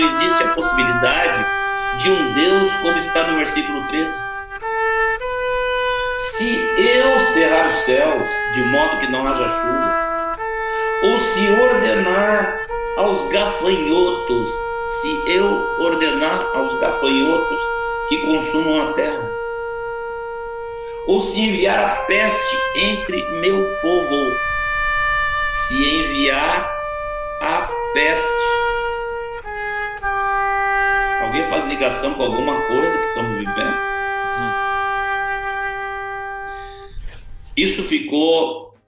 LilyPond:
\new Staff \with { instrumentName = "oboe" } { \time 4/4 \tempo 4 = 52 e'8 f'8 g'2. | a'8 b'4 a'4. gis'4 | e'4 a'2 ais'4~ | ais'1~ |
ais'2. c''4 | d''1 | ais'4. gis'8 g'2 | a'4 g'2. | }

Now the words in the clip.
existe a possibilidade de um Deus como está no versículo 13. Se eu cerrar os céus de modo que não haja chuva, ou se ordenar aos gafanhotos, se eu ordenar aos gafanhotos que consumam a terra, ou se enviar a peste entre meu povo, se enviar a peste Alguém faz ligação com alguma coisa que estamos vivendo? Uhum. Isso ficou